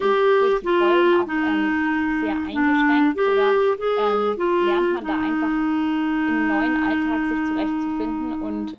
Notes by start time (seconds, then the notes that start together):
0.00 G4
0.63 F4
1.25 D#4
2.52 D4
3.14 G4
3.78 G#4
4.36 F4
5.01 D#4